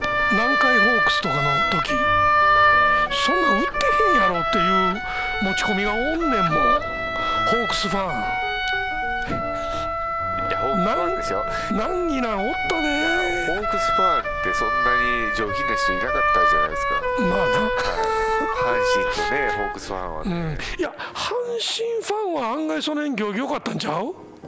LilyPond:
\new Staff \with { instrumentName = "oboe" } { \time 4/4 \tempo 4 = 97 d''2 e''4 d''4~ | d''4 cis''4 d''4 e''4 | fis''2 e''8 d''8 e''4~ | e''4 fis''2 e''4~ |
e''1 | fis''2 e''4 d''4~ | d''4 cis''4 d''4 cis''8 b'8~ | b'4 a'4 b'4 gis'4 | }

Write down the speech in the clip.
南海ホークスとかの時そんなん売ってへんやろっていう持ち込みがおんねんもん。ホークスファン。いやホークスファンでしょ難儀なんおったで。ホークスファンってそんなに上品な人いなかったじゃないですか。まあな。はい。阪神とねホークスファンはね、うん。いや阪神ファンは案外その辺行儀良かったんちゃう？